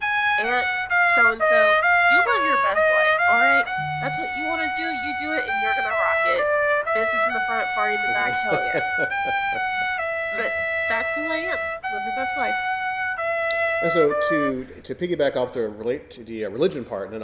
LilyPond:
\new Staff \with { instrumentName = "trumpet" } { \time 4/4 \tempo 4 = 132 gis''4 fis''4 f''4 dis''4 | f''4 cis''4 dis''4 f''4 | fis''1 | g''4 e''4 d''4 e''4 |
fis''1 | g''4 fis''4 e''2~ | e''2 fis''2~ | fis''4 e''2 d''4 | }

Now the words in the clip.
Aunt so and so, you live your best life. All right, that's what you want to do. You do it, and you're gonna rock it. Business in the front, party in the back. hell yeah. but that's who I am. Live your best life. And so to to piggyback off the relate to the uh, religion part, and then